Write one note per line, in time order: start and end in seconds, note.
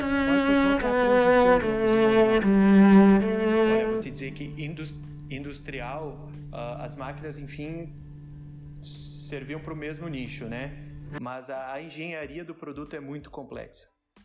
0.00 0.80 C#4
0.80 1.60 B3
1.61 2.41 A3
2.42 3.20 G3
3.20 4.00 A3
4.00 11.18 D3